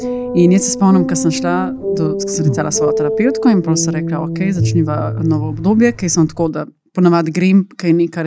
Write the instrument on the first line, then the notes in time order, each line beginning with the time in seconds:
tuba
0.00 B3
0.88 C4
1.81 G3
2.73 A3
3.62 E3
4.57 A2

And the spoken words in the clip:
In jaz se spomnim, ko sem šla, do, ko sem recala svojo terapeutko in pol so rekla, ok, začniva novo obdobje, ker sem tako, da ponavadi grem, kaj je neka